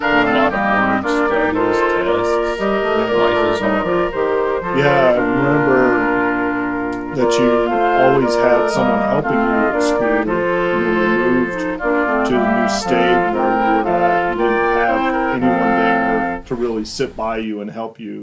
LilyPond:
<<
  \new Staff \with { instrumentName = "flute" } { \time 4/4 \tempo 4 = 117 f''4 dis''4 d''4 c''4 | d''4 dis''4 d''4 dis''8 d''8 | c''2 ais'2~ | ais'2 d''4 f''4 |
d''4 dis''4 f''8 dis''8 d''4 | c''2. d''4 | e''4 f''4 g''4 f''4 | g''2 f''2 | }
  \new Staff \with { instrumentName = "oboe" } { \time 4/4 ais'8 a'8 g'4 f'8 g'8 a'4 | ais'1~ | ais'4 a'4 f'2~ | f'2 ais'4 c''4 |
ais'2 f'4. g'8 | a'2. f'4 | g'4 a'4 ais'4 a'4 | d''4 c''8 ais'8 a'2 | }
  \new Staff \with { instrumentName = "clarinet" } { \time 4/4 d'8 c'8 ais8 c'8 d'8 dis'8 f'4~ | f'4 g'4 f'4 dis'8 f'8 | g'4 f'4 d'2~ | d'2 f'2~ |
f'4 ais4 c'4 d'8 dis'8 | f'2~ f'8 dis'8 d'8 c'8 | ais4 c'8 f'4 e'8 f'4~ | f'4 e'4 c'2 | }
  \new Staff \with { instrumentName = "bassoon" } { \time 4/4 d4 g4 ais4 dis4 | ais4 g8 a8 ais8 a8 g8 f8 | dis4 f4 ais,2~ | ais,2 ais4 a4 |
ais8 a8 g4 a4 ais4 | f2. ais8 a8 | g4 f4 c'4 f4 | ais4 c'4 f2 | }
>>